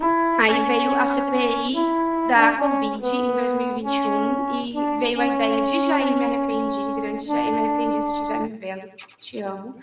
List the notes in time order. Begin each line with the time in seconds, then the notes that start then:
0.00 E4
0.43 C#4
1.71 E4
2.33 D4
2.54 C#4
3.00 B3
3.80 C#4
4.71 D4
5.12 C#4
7.23 D4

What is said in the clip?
aí veio a CPI da Covid em 2021 e veio a ideia de Jair Me Arrependi, grande Jair Me Arrependi, se estiver me vendo, te amo,